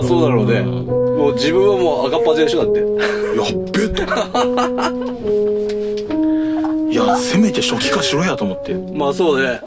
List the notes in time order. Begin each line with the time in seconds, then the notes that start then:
0.00 B2
0.88 B3
2.15 A#3
2.60 G#3
3.48 F#3
4.33 B3
5.21 G#3
6.09 D#4
6.94 B3
7.81 C#4
8.68 F#3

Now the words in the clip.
まあそうだろうね。んもう自分はもう赤っ端でしょだって。やっべえと。いや、せめて初期化しろやと思って。まあそうね。